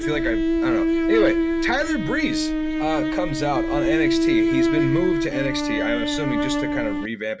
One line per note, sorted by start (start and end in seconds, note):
0.00 1.76 E4
1.81 3.53 D#4
3.53 5.30 E4
5.30 7.05 D4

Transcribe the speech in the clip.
feel like I I don't know. Anyway, Tyler Breeze uh, comes out on NXT. He's been moved to NXT. I'm assuming just to kind of revamp